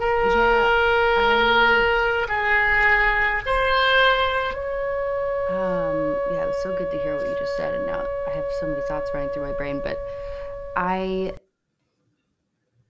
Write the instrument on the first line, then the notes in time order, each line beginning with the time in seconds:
oboe
0.00 A#4
2.28 G#4
3.46 C5
4.53 C#5